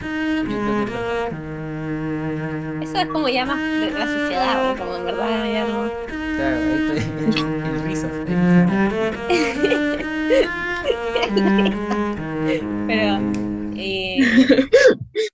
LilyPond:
\new Staff \with { instrumentName = "cello" } { \time 4/4 \tempo 4 = 138 dis'4 gis4 ais4 dis4~ | dis1 | dis'4 d'4 c'4 ais4~ | ais2 dis'2 |
dis2. f4 | g8 a8 ais4 d'4 dis'4 | f'4 ais4 g4 gis4 | dis4 gis,2. | }